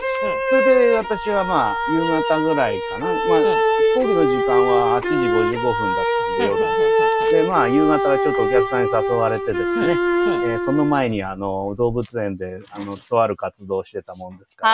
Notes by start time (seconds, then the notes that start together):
0.00 C5
1.02 A#4
3.00 A4
4.02 G4
5.02 F4
5.54 A#4
6.51 A4
7.54 G4
9.51 F4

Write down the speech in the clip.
うんそれで私はまあ、夕方ぐらいかな。まあ、うん飛行機の時間は8時55分だったんで、夜の。で、まあ、夕方はちょっとお客さんに誘われてですね、えーその前にあの、動物園で、あの、とある活動をしてたもんですから。